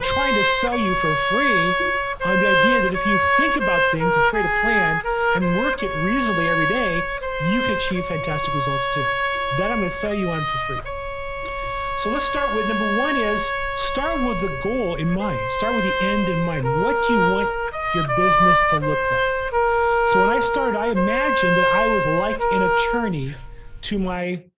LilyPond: \new Staff \with { instrumentName = "oboe" } { \time 4/4 \tempo 4 = 83 c''4 cis''2 c''4 | cis''4 c''8 ais'8 gis'4 ais'8 c''8 | cis''2 c''4 cis''4~ | cis''2 dis''4 cis''4~ |
cis''1~ | cis''4 c''2 ais'4~ | ais'8 dis''8 d''4 c''4 ais'4~ | ais'4 c''2 ais'4 | }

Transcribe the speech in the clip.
trying to sell you for free on the idea that if you think about things and create a plan and work it reasonably every day, you can achieve fantastic results too. That I'm going to sell you on for free. So let's start with number one is start with the goal in mind. Start with the end in mind. What do you want your business to look like? So when I started, I imagined that I was like an attorney to my